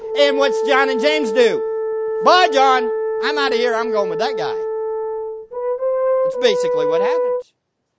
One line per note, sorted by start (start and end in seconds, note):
0.00 5.50 A4
5.50 5.78 B4
5.78 6.33 C5
6.33 7.42 B4